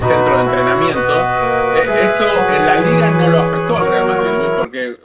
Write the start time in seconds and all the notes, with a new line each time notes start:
0.00 B2 D#4 F#4 B4
0.46 E4 C#5
0.91 B3 F#4 B4 D#5
1.40 A#3
1.86 G#3 G#4 E5
2.35 F#3 F#5
2.81 E3 C#5
3.75 F#3 F#4 A#4
4.23 E4